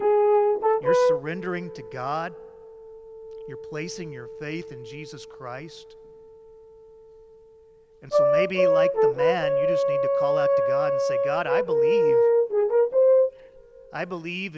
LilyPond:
\new Staff \with { instrumentName = "horn" } { \time 4/4 \tempo 4 = 144 gis'4. a'8 b'4 a'4~ | a'1~ | a'1~ | a'1~ |
a'2.~ a'8 d''8~ | d''8 cis''4 a'8 b'8 cis''4.~ | cis''2.~ cis''8 b'8 | ais'2 gis'8 ais'8 c''4 | }